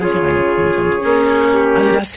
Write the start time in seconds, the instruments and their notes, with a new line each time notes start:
0.00 bassoon C#3, clarinet F4, trumpet G#4, flute C#5
1.00 bassoon A#3, clarinet C#4
1.52 trumpet G4